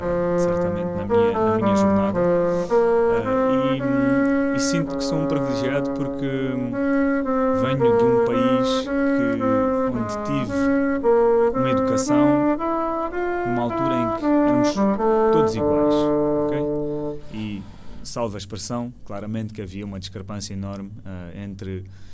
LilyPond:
\new Staff \with { instrumentName = "bassoon" } { \time 4/4 \tempo 4 = 112 f2 ais8 a8 g4 | f4 ais4 c'4 cis'4~ | cis'4 cis2.~ | cis8 cis'4 c'4 ais4 c'8~ |
c'8 cis'4 c'4 gis4 cis'8~ | cis'8 ais4 c'4 d'4 e'8~ | e'8 f'4 e'4 d'4 g8 | a4 d2. | }